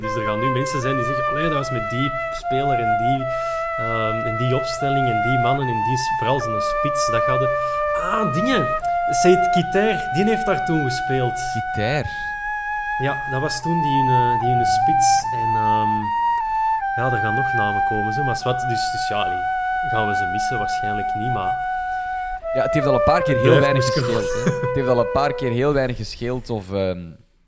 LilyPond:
\new Staff \with { instrumentName = "flute" } { \time 4/4 \tempo 4 = 75 c''4 d''4 e''4 f''4 | e''2 f''4 a''4 | d''2 dis''4 f''4 | fis''2. gis''4~ |
gis''4 a''4 fis''8 g''8 a''4 | ais''8 a''8 g''2 fis''4~ | fis''1 | e''8 d''8 c''4 b'2 | }